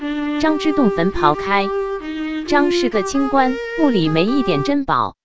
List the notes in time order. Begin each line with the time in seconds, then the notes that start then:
0.00 D4
0.45 G4
1.14 F4
1.33 G4
2.00 D#4
2.46 F4
2.92 G4
3.14 G#4
3.36 A#4
4.04 G#4
4.27 G4